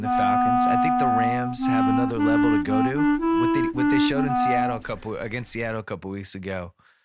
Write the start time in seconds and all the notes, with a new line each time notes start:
0.00 B3
1.58 C4
2.16 D4
2.65 C4
2.92 D4
3.18 E4
3.73 D4
4.12 C4
4.25 B3